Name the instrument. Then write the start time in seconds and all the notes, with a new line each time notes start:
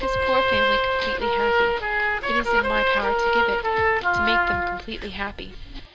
oboe
0.00 C5
1.20 A#4
1.80 G#4
2.22 C#5
2.45 A#4
2.63 C5
3.02 A#4
3.63 A4
4.02 F4